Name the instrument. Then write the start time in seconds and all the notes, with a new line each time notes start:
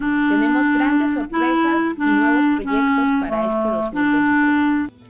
clarinet
0.00 D4
1.30 E4
1.96 D4
2.62 C#4
3.26 A3
3.92 D4